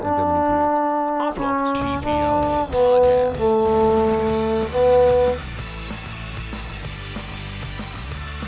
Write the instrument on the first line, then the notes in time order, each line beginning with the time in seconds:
trombone
0.00 D4
1.35 C#4
2.03 D4
2.69 B3
3.36 A3
4.69 B3